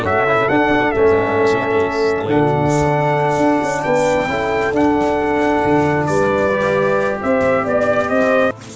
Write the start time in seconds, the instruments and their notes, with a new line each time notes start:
0.00 tuba C#4, trombone F#4, horn A4, trumpet E5
0.26 trombone E4
0.48 tuba D4, trombone D4, trumpet F#5
0.91 tuba A3, trombone C#4, trumpet E5
2.26 tuba D3, trombone D4, trumpet F#5
3.36 tuba D4
3.62 tuba C#4
3.83 tuba B3, horn B4, trumpet G5
4.27 tuba C#4, trombone E4, horn A4
4.72 tuba D4, trombone D4, trumpet F#5
5.64 tuba D3
6.05 tuba G3, horn B4, trumpet D5
6.52 trombone G4
7.21 tuba C4, horn C5, trumpet E5
7.64 tuba B3, horn D5, trumpet D5
8.08 tuba C4, horn C5, trumpet D#5